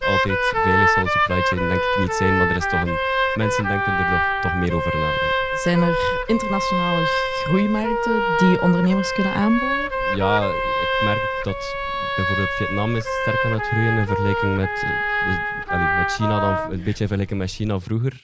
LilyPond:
\new Staff \with { instrumentName = "oboe" } { \time 4/4 \tempo 4 = 115 c''8 b'8 a'4 d''8 c''8 b'4 | a'4 g'8 c''4 b'8 g'4~ | g'4 c''2 b'4 | c''2. ais'4~ |
ais'4 c''4 cis''4 c''8 ais'8 | c''2 cis''2~ | cis''4 c''4 gis'4 ais'4 | gis'2 g'4 dis'4 | }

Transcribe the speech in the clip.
Altijd veilig zal de supply chain denk ik niet zijn, maar er is toch een, mensen denken er toch, toch meer over na, denk ik. Zijn er internationale groeimarkten die ondernemers kunnen aanboren? Ja, ik merk dat bijvoorbeeld Vietnam is sterk aan het groeien in vergelijking met, eh, dus, met China, dan een beetje in vergelijking met China vroeger.